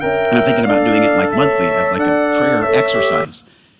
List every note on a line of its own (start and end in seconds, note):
0.00 0.67 C#4
0.00 0.66 A#4
0.00 0.65 E5
0.00 0.64 G5
0.64 1.32 D4
0.64 2.93 A4
0.64 1.31 D5
0.64 1.29 F5
1.31 1.96 A3
1.31 1.97 C#5
1.31 1.96 E5
1.96 2.61 D4
1.96 2.62 D5
1.96 2.61 F#5
2.61 3.25 A3
2.61 3.25 C#5
2.61 3.25 E5
2.93 3.25 G4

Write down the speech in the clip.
And I'm thinking about doing it like monthly as like a prayer exercise.